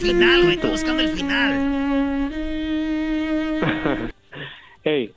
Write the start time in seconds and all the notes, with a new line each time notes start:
0.00 F4
0.57 D#4
1.18 C#4
2.30 D#4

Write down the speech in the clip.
final, güey. Estoy buscando el final. Hey,